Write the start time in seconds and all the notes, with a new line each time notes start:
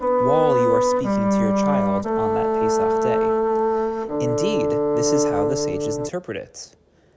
0.00 B3
1.03 G3
2.03 A3
4.07 D3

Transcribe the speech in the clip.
while you are speaking to your child on that Pesach day. Indeed, this is how the sages interpret it.